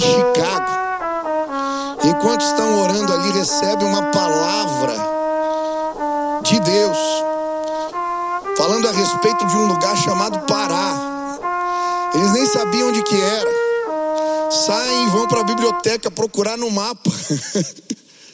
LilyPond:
\new Staff \with { instrumentName = "trombone" } { \time 4/4 \tempo 4 = 121 b4 fis'4 e'8 dis'8 cis'4 | d'2 cis'4 d'4~ | d'2 dis'2 | d'4 dis'2. |
f'4 g'4 f'2~ | f'8. dis'16 cis'2 f'4~ | f'4 gis'2 ais'4 | dis'2 f'2 | }